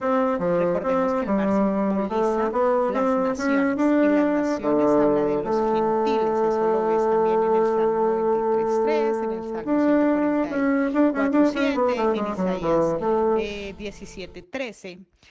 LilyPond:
\new Staff \with { instrumentName = "bassoon" } { \time 4/4 \tempo 4 = 143 c'4 f4 c'4 g4~ | g4 a4 b4 c'4 | cis'4 d'2 d4~ | d4 a2.~ |
a1~ | a2. d'4~ | d'4 cis'4 d'8 cis'8 d'8 cis'8 | b8 a8 gis8 fis8 e4 a4 | }